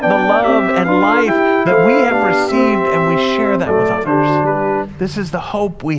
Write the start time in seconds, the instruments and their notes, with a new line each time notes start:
0.00 tuba B3, trombone D4, horn D5, trumpet G5
0.43 tuba C4, trombone G4, trumpet E5
0.64 horn C5
0.84 tuba D4, trombone F4, horn B4, trumpet F5
1.06 horn A4
1.25 tuba E4, trombone E4, horn G4, trumpet G5
1.66 tuba A3, horn C5, trumpet F5
2.08 tuba B3, trombone D4, horn G4
2.47 trombone C4, tuba C4, trumpet E5
3.64 tuba F#3, trombone A3, horn A4, trumpet D5
4.04 tuba D3, trombone D4, horn G4, trumpet C5
4.26 horn F#4
4.43 tuba G3, horn G4, trumpet B4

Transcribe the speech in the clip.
the love and life that we have received and we share that with others. This is the hope we